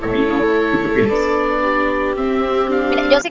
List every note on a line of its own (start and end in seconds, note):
0.00 1.08 A3
0.00 1.07 E4
0.00 1.61 A4
0.00 1.08 C#5
1.08 2.15 B3
1.08 2.15 D4
1.08 2.15 D5
1.61 3.21 G4
2.15 3.21 C4
2.15 2.68 C4
2.15 2.70 E5
2.68 3.21 D4
2.68 3.21 F5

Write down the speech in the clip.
camino? ¿Tú qué opinas? Mire, yo sí